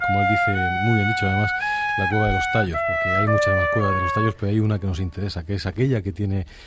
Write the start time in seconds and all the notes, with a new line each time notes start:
0.00 F5
0.54 F#5
1.60 G#5
2.11 F#5
2.72 E5
3.26 D5
3.79 C#5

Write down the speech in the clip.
como él dice, muy bien dicho además, la cueva de los tallos, porque hay muchas más cuevas de los tallos, pero hay una que nos interesa, que es aquella que tiene